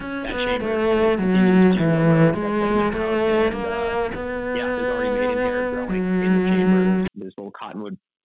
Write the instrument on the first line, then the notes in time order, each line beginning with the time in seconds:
cello
0.00 C#4
0.30 B3
0.60 A3
1.18 F#3
1.78 E3
2.34 G#3
2.93 A3
3.51 A#3
4.14 B3
5.88 F#3